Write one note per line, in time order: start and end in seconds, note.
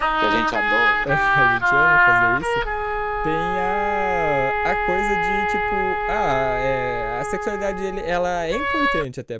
0.00 0.52 D#4
0.53 1.06 G#4
1.08 1.60 G4
1.60 2.40 F4
2.41 2.65 A#4
2.65 8.49 G#4
8.51 9.04 C#5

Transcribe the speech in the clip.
Que a gente adora. a gente ama fazer isso. Tem a, a coisa de, tipo, ah, é, a sexualidade dele, ela é importante até